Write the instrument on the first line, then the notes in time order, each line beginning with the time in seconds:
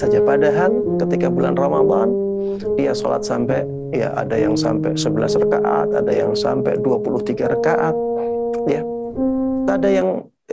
tuba
0.00 G#3
0.85 F3
1.72 G3
2.62 G#3
3.47 C#3
4.35 D#3
5.22 G#3
7.40 A#3
9.15 C4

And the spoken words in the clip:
saja padahal ketika bulan Ramadan dia sholat sampai ya ada yang sampai 11 rakaat ada yang sampai 23 rakaat ya. Ada yang